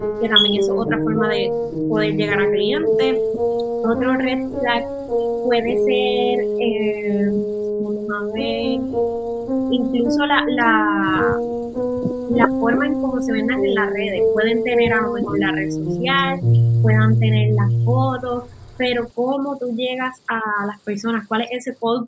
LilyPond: \new Staff \with { instrumentName = "tuba" } { \time 4/4 \tempo 4 = 106 gis4 g8 dis8 ais4 dis4 | gis4 a4 ais4 c'4 | cis'4 ais4 gis2~ | gis2~ gis8. cis'8 c'8 ais16~ |
ais8. c'4 d'4 dis'4 ais16~ | ais8. b4 c'2~ c'16 | g4 a4 ais4 dis4 | f4 ais,2. | }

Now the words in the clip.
que también es otra forma de poder llegar a clientes. Otro red flag puede ser, eh, vamos a ver, incluso la, la, la forma en cómo se vendan en las redes. Pueden tener a lo mejor la red social, puedan tener las fotos, pero cómo tú llegas a las personas, cuál es ese call